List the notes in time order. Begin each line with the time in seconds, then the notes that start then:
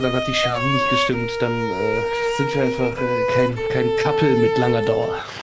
0.00 D#5
0.54 C#5
1.11 A#4
2.95 B4
3.56 A4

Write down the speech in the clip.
Dann hat die Ja. Chemie nicht gestimmt, dann äh, sind wir einfach äh, kein, kein Couple mit langer Dauer.